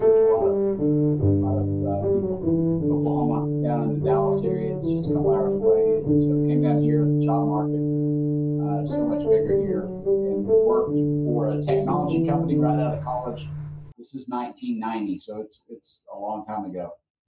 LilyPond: \new Staff \with { instrumentName = "tuba" } { \time 4/4 \tempo 4 = 149 a4 g4 d4 g,4~ | g,4 g8 fis8 e4 d4~ | d2 g4 fis4 | e8 d8 g4 a4 d4~ |
d1~ | d2 d'4 a8 g8 | fis4 g4 a4 d4~ | d4 g8 f8 e4 d4 | }